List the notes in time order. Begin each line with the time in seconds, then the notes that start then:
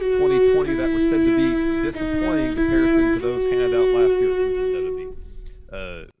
0.00 F#4
0.66 E4
1.94 D#4
2.56 E4
3.19 F#4